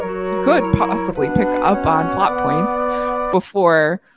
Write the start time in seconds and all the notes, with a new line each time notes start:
0.00 F#3 F#4 A#4 C#5
0.57 E4
1.14 B2 D4 B4 F#5
1.67 C#4 C#5
2.24 B3 D5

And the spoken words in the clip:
you could possibly pick up on plot points before